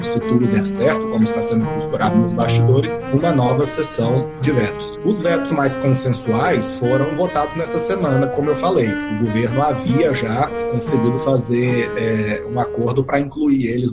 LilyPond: \new Staff \with { instrumentName = "double bass" } { \time 4/4 \tempo 4 = 149 ais8 a8 g4 a4 ais4 | dis4 f4 ais,4 ais8 c'8 | d'8 ais8 dis'4 dis4 gis4~ | gis4 cis'4 c'4. ais8 |
c'4 d'4 dis'4 ais4 | b4 c'4 d'4 dis'8 d'8 | c'8 ais8 gis4 ais4 dis4~ | dis4 gis2. | }